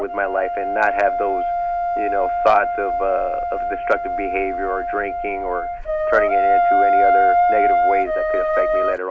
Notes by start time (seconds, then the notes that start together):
0.00 F5
5.85 D#5
6.28 F5
8.05 D#5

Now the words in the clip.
with my life and not have those you know thoughts of uh, of destructive behavior or drinking or turning it into any other negative ways that could affect me later